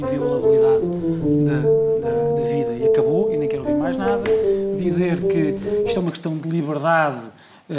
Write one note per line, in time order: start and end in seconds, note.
0.02 0.20 C4
0.20 0.40 B3
0.42 0.80 A3
0.80 1.00 F3
1.00 1.20 E3
1.21 1.61 D3
1.61 2.02 A3
2.02 2.79 A#3
2.79 3.60 A3
3.65 3.82 D4
3.82 4.02 C4
4.02 4.22 A#3
4.24 4.42 A3
4.42 4.82 G3
4.82 5.21 F3
5.21 5.61 G3
5.64 5.85 G#3
5.85 6.01 A#3